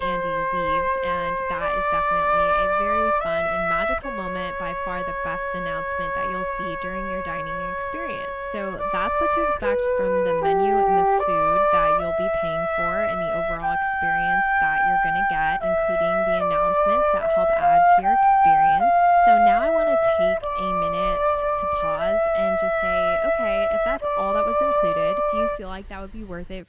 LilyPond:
\new Staff \with { instrumentName = "flute" } { \time 4/4 \tempo 4 = 75 c''2 d''2 | e''4 cis''2.~ | cis''2. d''4 | b'4 g'4 d''4 e''4~ |
e''4 g''2~ g''8 e''8~ | e''8 d''4 e''8 f''8 g''4 f''8~ | f''8 e''4 d''2 e''8~ | e''2 d''2 | }